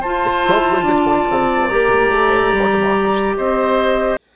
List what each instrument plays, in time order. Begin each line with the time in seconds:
0.00 bassoon F4, clarinet F4, oboe C5, flute A5
0.45 bassoon E4
0.82 bassoon D4, oboe D5
1.29 bassoon C4
1.67 bassoon A#3, clarinet G4, flute A#5
2.11 bassoon A3
2.52 bassoon G3
3.36 bassoon C4, oboe C5, flute D#5